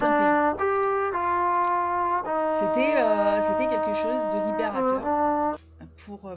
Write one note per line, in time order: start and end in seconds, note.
0.00 0.55 D4
0.58 1.12 G4
1.12 2.23 F4
2.25 4.72 D#4
4.72 5.00 C4
5.01 5.57 D4